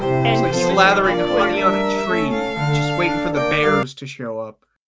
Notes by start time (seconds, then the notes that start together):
0.00 C3 E4 G4 C5
0.50 F3 F4 A4
0.74 D#4 G4
1.03 A#3 D4 F4 D5
1.30 A3
1.55 G3 A#4 E5
2.05 A3 C#4 A4
2.30 F5
2.56 D3 D4
3.06 D4
3.34 A#3 D5 G5
3.61 G3 A#4 F5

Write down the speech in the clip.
And It's like he was slathering off honey on a tree, just waiting for the bears to show up.